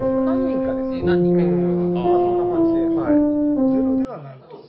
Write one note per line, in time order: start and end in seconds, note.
0.00 1.01 C4
1.02 2.03 F3
2.03 2.53 F4
2.53 3.04 E4
3.06 3.55 D4
3.55 4.05 C4